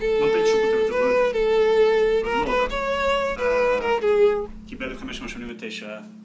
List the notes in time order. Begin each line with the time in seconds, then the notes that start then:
0.00 A4
0.90 B4
1.33 A4
2.23 A#4
2.46 B4
2.69 C#5
3.37 B4
3.80 A#4
4.01 G#4